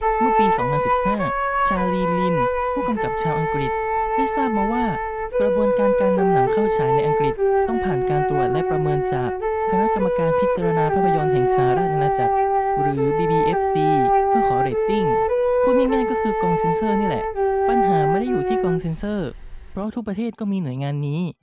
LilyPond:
\new Staff \with { instrumentName = "flute" } { \time 4/4 \tempo 4 = 102 a'4 b'4 cis''4 b'4~ | b'4 a'2.~ | a'4 b'4. g'8 a'4~ | a'8 g'8 fis'2. |
a'4 b'4 a'8 g'8 fis'4 | g'2 a'4 g'4~ | g'4 a'4 b'4 a'4~ | a'4. g'4. fis'4 | }